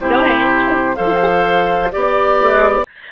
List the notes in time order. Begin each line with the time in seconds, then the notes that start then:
0.00 C3 E4 G4 C5
0.95 F3 A4 C5 F5
1.91 B3 G4 D5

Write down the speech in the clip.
Go ahead. so